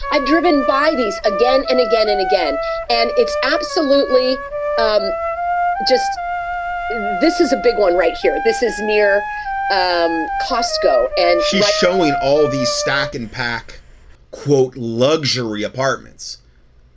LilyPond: \new Staff \with { instrumentName = "flute" } { \time 4/4 \tempo 4 = 146 cis''4 d''4 e''4 d''4 | e''4 fis''4 e''4 d''4~ | d''4 cis''2 d''4 | e''4 f''4 g''4 f''4~ |
f''1 | g''4 gis''2 g''4 | gis''4 g''8 f''8 dis''4 d''4 | dis''4 f''4 d''2 | }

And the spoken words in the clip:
I've driven by these again and again and again. And it's absolutely um, just this is a big one right here. This is near um, Costco. And She's right, showing all these stack and pack, quote, luxury apartments.